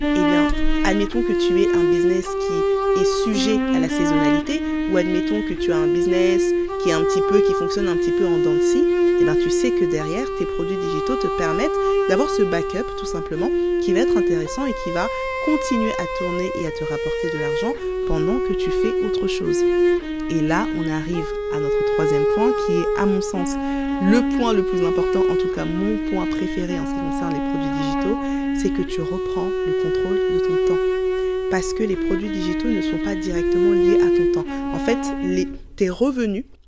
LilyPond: \new Staff \with { instrumentName = "viola" } { \time 4/4 \tempo 4 = 54 d'8 dis'8 f'4 g'4 c'8 d'8 | dis'4 f'4 g'4 f'4~ | f'4 g'2. | f'4 c''2 ais'4 |
fis'4. f'8 dis'4 gis'4~ | gis'4 cis'4 fis'4 dis'4 | cis'2 fis'2~ | fis'8. e'16 dis'4 f'4 cis'4 | }